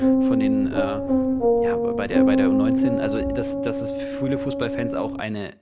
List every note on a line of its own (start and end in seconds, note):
0.00 0.69 C4
0.73 1.07 C#4
1.07 1.40 C4
1.40 2.09 A#3
2.13 2.80 C4
2.80 5.20 C#4